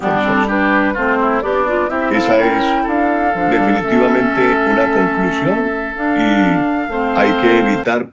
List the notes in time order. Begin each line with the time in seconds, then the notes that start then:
0.00 G3 B3 D4 G4
0.22 C4 A4
0.47 D4 G4 B4
0.93 A3 C4 F4 C5
1.21 E4
1.41 B3 D4 G4 D5
1.67 F4
1.88 C4 E4 G4 E5
2.11 A4 F5
2.36 C#4 A#4 G5
2.82 D4 A4 F5
3.34 F3 D4
3.56 G3
3.81 A3 C#4 E5
5.95 D4 F5
6.87 A3 C4 C5